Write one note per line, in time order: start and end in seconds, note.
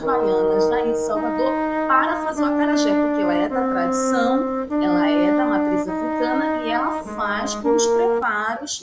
0.00 1.13 D#3
1.13 2.31 D#4
2.35 3.49 D4
3.49 4.67 C4
4.68 5.86 D4
5.86 7.04 D#4
7.05 7.63 G#3
7.63 8.22 A#3